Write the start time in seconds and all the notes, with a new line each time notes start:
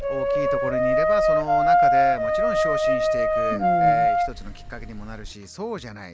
0.00 C#5
0.70 D#5
1.45 F5
2.16 D#5
3.58 F5